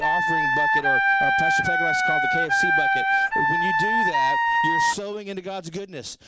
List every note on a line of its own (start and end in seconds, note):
0.00 0.82 A5
0.83 1.64 G5
1.64 2.46 F#5
2.48 3.30 G5
3.30 4.12 A5
4.12 4.94 A#5